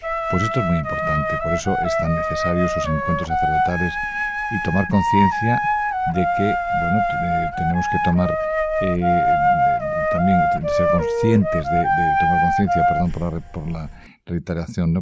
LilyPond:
\new Staff \with { instrumentName = "flute" } { \time 4/4 \tempo 4 = 147 e''2 dis''4. e''8 | fis''8 e''8 dis''2 cis''4 | fis''4 gis''2. | ais''4 gis''4. fis''8 f''4~ |
f''2~ f''8 fis''8 gis''4 | dis''2 f''2 | dis''4 f''4 d''4 ais'4 | dis''8 f''8 g''2 f''4 | }